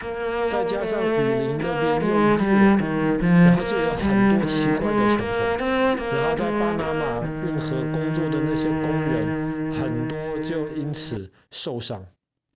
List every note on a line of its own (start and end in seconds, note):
0.01 0.79 A#3
0.79 1.59 A3
1.62 2.01 A#3
2.01 2.39 G#3
2.39 2.79 G3
2.80 3.20 D#3
3.21 3.58 F3
3.58 3.98 A#3
4.01 4.41 G3
4.42 4.81 D#3
4.81 5.19 G#3
5.19 5.59 A#3
5.59 5.97 C4
5.97 6.37 A#3
6.39 6.79 G#3
6.81 7.21 A#3
7.21 11.17 D#3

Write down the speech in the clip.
再加上雨林那边又热，然后就有很多奇怪的虫虫。然后在巴拿马运河工作的那些工人，很多就因此受伤，